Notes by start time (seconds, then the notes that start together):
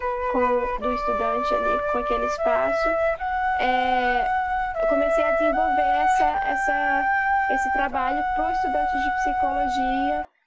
0.00 B4
0.80 D5
2.37 E5
3.18 F#5
4.74 E5
5.52 F#5
6.32 G5
7.91 F#5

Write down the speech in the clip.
com do estudante ali com aquele espaço. É, eu comecei a desenvolver essa, essa, esse trabalho para o estudante de psicologia